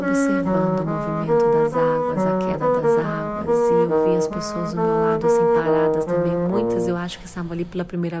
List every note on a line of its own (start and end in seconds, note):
0.00 0.43 C#4
0.44 0.85 F#3
0.85 1.26 G#3
1.26 1.70 A#3
1.71 2.14 B3
2.14 2.58 F#3
2.59 2.81 B3
2.82 3.02 A#3
3.02 3.45 G#3
3.45 3.87 A#3
3.87 4.29 D#3
4.29 4.73 G#3
4.75 5.19 A3
5.21 5.63 A#3
5.63 6.06 D#3
6.06 6.49 F3
6.50 6.94 A#2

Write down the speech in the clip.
observando o movimento das águas, a queda das águas, e eu vi as pessoas do meu lado, assim, paradas também. Muitas eu acho que estavam ali pela primeira